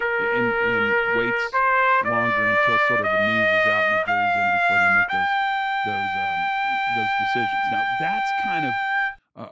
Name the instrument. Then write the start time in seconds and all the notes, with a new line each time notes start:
trumpet
0.00 A#4
1.53 C5
2.04 D5
3.03 D#5
4.06 F5
5.08 G5